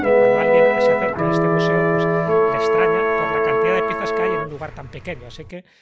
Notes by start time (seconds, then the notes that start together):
0.00 G#3 B3 B4 E5
1.15 E3 E4 G#4 D5
2.25 A3 A4 C#5